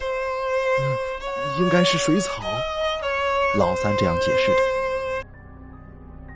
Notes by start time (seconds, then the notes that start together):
0.00 C5
1.20 C#5
2.42 D#5
3.02 C#5
3.60 C5